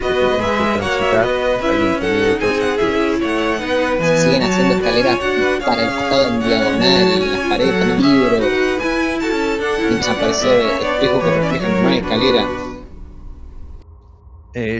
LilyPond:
<<
  \new Staff \with { instrumentName = "violin" } { \time 4/4 \tempo 4 = 150 dis''4 e''4 fis''8 e''8 dis''4 | e''4 fis''4 gis''8 fis''8 e''4 | fis''2 gis''4 a''4 | gis''4 fis''4 f''2 |
fis''4 a''4 gis''4 fis''4 | e''4 fis''4 gis''4 a''4 | fis''2 e''4 d''4 | cis''8 d''16 e''16 cis''4 b'2 | }
  \new Staff \with { instrumentName = "violin" } { \time 4/4 b'2 cis''4 b'4~ | b'4 a'4 gis'2 | cis''4 b'2 cis''4 | d''8 cis''4 b'8 cis''2~ |
cis''1~ | cis''4 b'2 a'4~ | a'4 d''4. cis''4 b'8~ | b'4 ais'4 fis'2 | }
  \new Staff \with { instrumentName = "viola" } { \time 4/4 fis'4 gis'4 fis'2 | e'4 dis'2 e'4~ | e'4 dis'4 b4 fis'4~ | fis'8 f'8 fis'4 gis'2 |
cis'4 fis'4. f'8 a'4 | gis'4 fis'4 e'2 | d'8 e'8 fis'8 cis'8 b8 cis'8 d'8 fis'8 | g'8 cis'8 fis'8 e'8 d'2 | }
  \new Staff \with { instrumentName = "cello" } { \time 4/4 b4 gis4 ais4 b4 | cis'2 c'4 cis'4 | a4 b4 e4 fis4 | b8 cis'8 d'4 cis'2 |
a8 gis8 fis4 cis'4 fis4 | cis'4 dis'4 e'4 fis'16 cis'8. | d'8 cis'8 b8 a8 gis8 ais8 b4 | e4 fis4 b,2 | }
>>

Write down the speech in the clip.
que teníamos que transitar ahí entre medio de todas esas piedras. se siguen haciendo escaleras para los costados en diagonal y en las paredes también libros. Y empiezan a aparecer espejos que reflejan más escaleras. Eh,